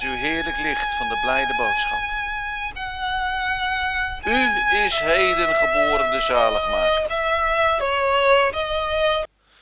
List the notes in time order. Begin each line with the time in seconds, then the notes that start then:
0.00 G#5
2.75 F#5
4.23 G#5
4.91 E5
6.33 D#5
7.09 E5
7.80 C#5
8.53 D#5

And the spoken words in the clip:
uw heerlijk licht van de blijde boodschap. U is heden geboren de zaligmaker.